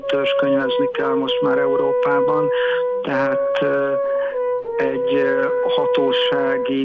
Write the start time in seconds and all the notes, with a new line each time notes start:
0.00 C#5
0.61 B4
0.94 A#4
1.24 B4
3.08 C#5
4.32 B4
4.65 A#4
4.91 B4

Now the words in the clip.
törzskönyvezni kell most már Európában, tehát egy hatósági